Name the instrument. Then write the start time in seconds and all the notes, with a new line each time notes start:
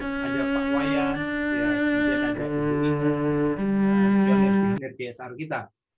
cello
0.00 C#4
1.15 D4
2.37 D3
3.57 G3